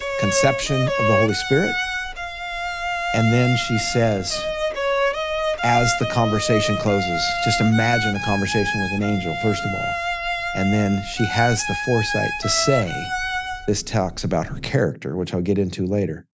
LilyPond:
\new Staff \with { instrumentName = "violin" } { \time 4/4 \tempo 4 = 140 cis''4. dis''8 cis''4 fis''4~ | fis''4 f''2.~ | f''2 dis''4 cis''4 | dis''4 f''4 dis''2 |
f''2 fis''4 gis''4~ | gis''4 f''2.~ | f''2 fis''4 gis''4~ | gis''4 e''4 fis''2 | }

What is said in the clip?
conception of the Holy Spirit. And then she says, as the conversation closes. Just imagine a conversation with an angel, first of all. And then she has the foresight to say, this talks about her character, which I'll get into later.